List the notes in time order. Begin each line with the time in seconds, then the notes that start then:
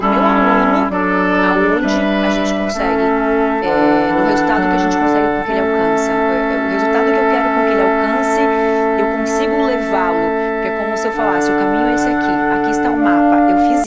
0.00 G3 C#4 E4 A4
0.89 F#3 D4 A4 D5
1.81 G3 B4 E5
2.73 A3 C#4 A4
3.61 D3 D4 F#5
4.07 E3
4.55 F#3
4.99 D3
5.46 A3 C#4 E5
11.14 D3 D4 F#5
12.95 D4 F5